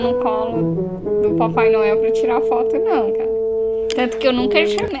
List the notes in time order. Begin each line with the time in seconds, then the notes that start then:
0.00 B3
0.52 E3
0.75 F#3
1.04 G#3
1.27 E3
1.54 A3
4.37 G#3